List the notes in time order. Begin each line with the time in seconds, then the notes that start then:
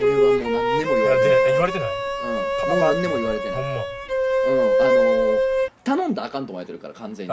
0.00 G#4
0.43 A#4
0.83 C5
1.67 C#5
4.08 C5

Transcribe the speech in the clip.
俺はもう何でも言われてないな言われてない？うん、もう何でも言われてない、ほんま。うん、あのー頼んだらあかんと思われてるから完全に。